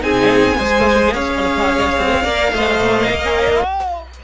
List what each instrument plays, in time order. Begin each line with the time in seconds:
0.00 cello C4, viola D#4, violin G#4 G#5
0.57 cello G#3, viola G#4, violin C5
1.13 cello C#4, violin C#5 F5
1.97 cello C4
2.23 cello A#3, viola A#4, violin D5
2.52 cello A3, viola C5, violin D#5
3.07 cello A#3, viola A#4